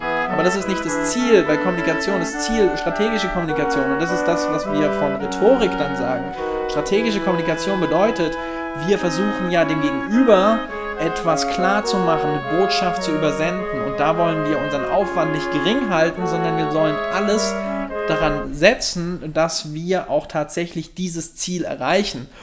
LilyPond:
<<
  \new Staff \with { instrumentName = "flute" } { \time 4/4 \tempo 4 = 104 e''1 | fis''4 e''4 fis''8 cis''8 d''4 | e''4 fis''2. | gis''1~ |
gis''2. fis''8 f''8~ | f''8 fis''4 f''4 dis''4.~ | dis''2 cis''2 | fis''4 e''2 dis''4 | }
  \new Staff \with { instrumentName = "oboe" } { \time 4/4 gis'8 a'8 b'8 gis'8 a'2~ | a'4 g'4 fis'2 | b'4 ais'2 b'4~ | b'2.~ b'8 dis''8~ |
dis''8 cis''4 dis''4 cis''8 c''8 cis''8~ | cis''1~ | cis''8 c''4. gis'2 | cis''2. c''4 | }
  \new Staff \with { instrumentName = "clarinet" } { \time 4/4 b4 e'8 d'8 cis'8 d'8 e'8 cis'8 | d'2 cis'4 d'4 | g'4 cis'2 fis'4 | e'2.~ e'8 dis'8~ |
dis'8 e'4 dis'4 gis'4.~ | gis'8 fis'4 gis'4 ais'4 gis'8~ | gis'4. fis'8 f'2 | fis'4 gis'4 ais'8 cis'8 gis'4 | }
  \new Staff \with { instrumentName = "bassoon" } { \time 4/4 e8 fis8 gis8 e8 a8 b8 cis'8 a8 | d'2 ais4 b4 | g4 fis2 dis4 | e2~ e8 e'4 c'8~ |
c'8 cis'4 c'4 gis4 cis'8 | c'8 ais4 gis4 fis4 gis8~ | gis2 cis2 | a4 gis4 g4 gis4 | }
>>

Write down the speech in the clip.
Aber das ist nicht das Ziel, weil Kommunikation ist Ziel, strategische Kommunikation. Und das ist das, was wir von Rhetorik dann sagen. Strategische Kommunikation bedeutet, wir versuchen ja dem Gegenüber etwas klar zu machen, eine Botschaft zu übersenden. Und da wollen wir unseren Aufwand nicht gering halten, sondern wir sollen alles daran setzen, dass wir auch tatsächlich dieses Ziel erreichen.